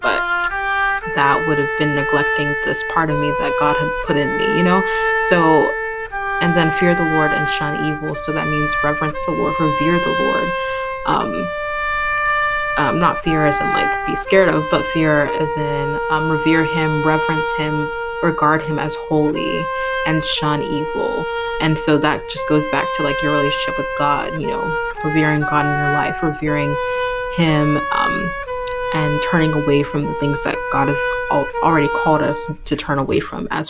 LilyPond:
\new Staff \with { instrumentName = "oboe" } { \time 4/4 \tempo 4 = 59 f'8 g'8 a'2 b'4 | a'2 g'2 | d''4 c''2 d''4~ | d''4 g'4 c''4 ais'4~ |
ais'2. c''4 | ais'2 c''2 | ais'8 gis'8 fis'4 b'4 cis''4 | b'4. ais'8 b'4 ais'4 | }